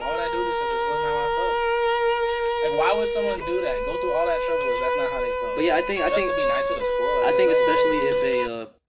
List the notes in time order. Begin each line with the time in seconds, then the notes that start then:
0.00 A#4
3.40 B4
5.95 C#5
6.80 B4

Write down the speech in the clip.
Why would I do this if this wasn't how I felt? Like, why would someone do that? Go through all that trouble if that's not how they felt? But yeah, I think, I Just think, to be nice to the sport. Like, I think no especially way. if a uh,